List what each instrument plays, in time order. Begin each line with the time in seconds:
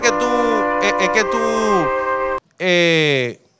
0.00 double bass D4, trombone F4, flute B4, trumpet D5
1.19 double bass D#4, trombone G4, flute C5, trumpet C5